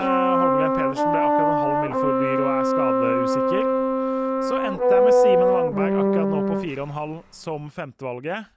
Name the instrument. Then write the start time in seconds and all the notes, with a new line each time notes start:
trombone
0.00 C4
0.95 D4
1.92 C4
4.77 B3
5.71 G3